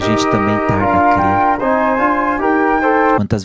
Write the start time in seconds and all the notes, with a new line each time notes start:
0.00 D#4 G4 A#4 D#5
0.78 D4 F4 F5
1.17 G5
1.59 C4 D#4 C5 G#5
1.98 D4 F4
2.38 D#4 G4 A#4 G5
2.81 A4 C5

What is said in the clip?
gente também tarda a crer? Quantas